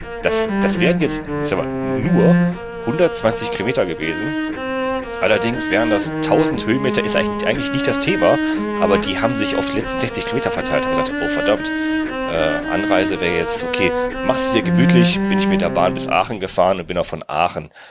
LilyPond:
\new Staff \with { instrumentName = "cello" } { \time 4/4 \tempo 4 = 119 ais8 a8 g8 f8 dis8 d8 c4 | f4 ais2. | dis'4 c'4 ais4 dis'4 | dis4 gis2 cis'4 |
dis'4 gis4 cis'4. c'8 | ais4 c'4 d'4 dis'4 | c'8 d'8 dis'4 ais4 b4 | c'4 f4 g4 c4 | }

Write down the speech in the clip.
das, das wären jetzt, ich sag mal, nur 120 Kilometer gewesen. Allerdings wären das 1000 Höhenmeter, ist eigentlich, eigentlich nicht das Thema, aber die haben sich auf die letzten 60 Kilometer verteilt. Habe gesagt, oh verdammt, äh, Anreise wäre jetzt, okay, machst du dir gemütlich, bin ich mit der Bahn bis Aachen gefahren und bin auch von Aachen